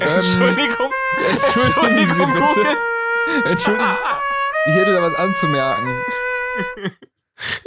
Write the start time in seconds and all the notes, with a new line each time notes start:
0.00 A#4
0.89 C5
1.37 C#5
1.82 D#5
2.04 C#5
2.27 C5
2.71 A#4
3.60 B4
4.08 C#5
4.52 D#5
4.97 C#5
5.85 B4